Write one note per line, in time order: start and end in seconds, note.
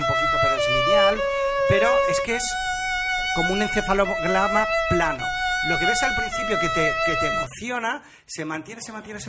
0.00 0.57 E5
0.57 1.14 D5
1.16 2.27 C#5
2.27 4.00 F#5
4.04 5.18 E5
5.18 6.31 F#5
6.31 7.46 E5